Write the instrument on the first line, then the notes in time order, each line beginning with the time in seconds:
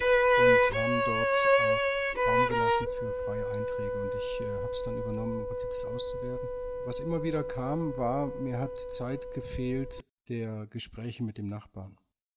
violin
0.00 B4
0.72 C#5
2.15 B4
2.50 A#4
2.85 B4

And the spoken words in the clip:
und haben dort auch Raum gelassen für freie Einträge und ich äh, habe es dann übernommen, im Prinzip das auszuwerten. Was immer wieder kam, war, mir hat Zeit gefehlt der Gespräche mit dem Nachbarn.